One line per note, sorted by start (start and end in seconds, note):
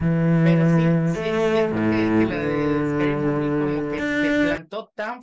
0.01 1.14 E3
1.14 1.71 A3
1.72 2.29 A2
2.29 3.98 D3
3.98 4.55 D4